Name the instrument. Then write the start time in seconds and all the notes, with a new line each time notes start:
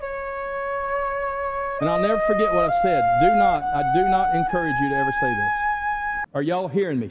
flute
0.00 C#5
1.79 D#5
2.67 F5
3.59 F#5
4.48 G#5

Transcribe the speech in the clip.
And I'll never forget what I said. Do not, I do not encourage you to ever say this. Are y'all hearing me?